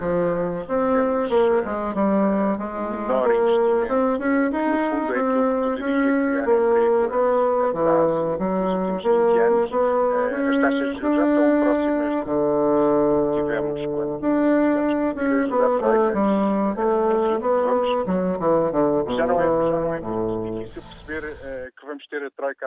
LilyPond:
\new Staff \with { instrumentName = "bassoon" } { \time 4/4 \tempo 4 = 93 f4 c'4 ais8 gis8 g4 | gis4 ais4 c'8 cis'8 dis'4 | c'4 cis'4 ais4 b4 | e4 fis4 ais4 b4 |
cis'4 d'2 d4~ | d2 d'4. cis'8 | b8 a8 g4 a4 b4 | fis8 e8 d8 b,8 e4 a,4 | }